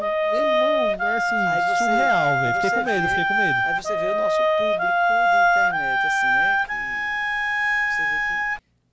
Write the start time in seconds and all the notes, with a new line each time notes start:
0.00 D#5
0.98 F5
2.84 G5
3.84 D#5
4.78 F5
5.71 G5
6.67 G#5